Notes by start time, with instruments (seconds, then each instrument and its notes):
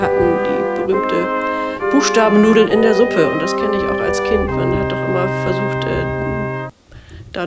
0.00 tuba G3, trombone B3, horn G4, trumpet G4
0.45 horn F4
0.87 tuba G#3, trombone C4, horn D#4, trumpet C5
1.79 tuba G3, trombone F4, horn G#4, trumpet D5
2.24 tuba F3
2.66 tuba G3, trombone B3, horn G4, trumpet D#5
3.13 trombone C4
3.59 trumpet D5
4.02 trombone B3
4.47 tuba C3, trombone D#4, trumpet C5